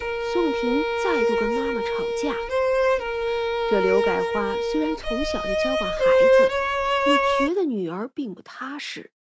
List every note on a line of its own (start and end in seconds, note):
0.00 2.49 A#4
2.49 2.99 C5
2.99 4.99 A#4
5.02 5.99 D#5
5.99 6.49 C5
6.49 7.49 C#5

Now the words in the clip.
宋婷再度跟妈妈吵架。这刘改花虽然从小就娇惯孩子，也觉得女儿并不踏实，